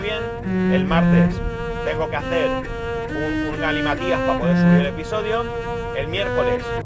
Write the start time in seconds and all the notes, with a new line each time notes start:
0.00 A#3
0.44 F#3
0.89 F3
1.31 A#3
2.20 C4
2.65 A#3
3.09 D#4
3.56 D4
3.97 C4
4.41 F3
4.84 A#3
6.18 B3
6.60 A#3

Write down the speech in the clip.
bien, el martes tengo que hacer un, un galimatías para poder subir el episodio, el miércoles